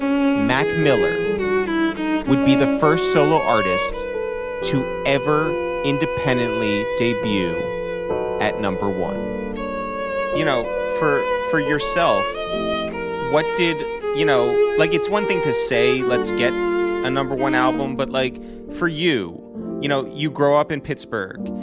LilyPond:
\new Staff \with { instrumentName = "violin" } { \time 4/4 \tempo 4 = 107 cis'4 gis'4. fis'8 e'8 dis'8 | cis'4 fis'4 cis''4 b'4~ | b'1~ | b'1~ |
b'4 cis''2 b'4~ | b'4 cis''4 dis''4 ais'4~ | ais'4 gis'2 ais'4 | gis'8 fis'8 f'2 dis'4 | }